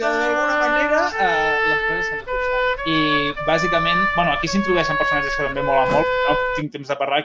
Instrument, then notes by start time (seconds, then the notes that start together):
oboe
0.01 D4
1.11 A4
2.26 B4
2.77 C#5
3.36 D5
4.45 C#5
5.55 B4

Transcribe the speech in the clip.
D'alguna manera eh, les coses s'han de torçar. I, bàsicament, bueno, aquí s'introdueixen personatges que també molen molt, no tinc temps de parlar,